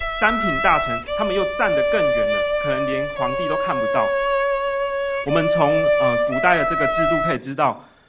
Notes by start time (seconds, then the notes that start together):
0.00 E5
1.06 D5
3.16 C#5
5.28 D5
6.31 E5